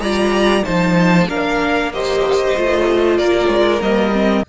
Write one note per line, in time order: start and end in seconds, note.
0.00 0.63 G3
0.00 0.63 F4
0.00 0.64 D5
0.00 0.64 A#5
0.63 1.28 F3
0.63 1.27 D#4
0.63 1.27 C5
0.63 1.28 A5
1.28 2.54 A#3
1.28 1.91 D4
1.28 1.92 A#4
1.28 1.92 F5
1.93 2.56 G4
1.93 3.18 C5
1.93 3.17 D#5
2.55 3.18 A3
2.55 3.79 F4
3.17 3.48 A#3
3.17 4.43 A#4
3.17 3.81 D5
3.48 3.80 G#3
3.79 4.43 G3
3.79 4.11 A#3
3.79 4.43 D#5
4.12 4.43 C4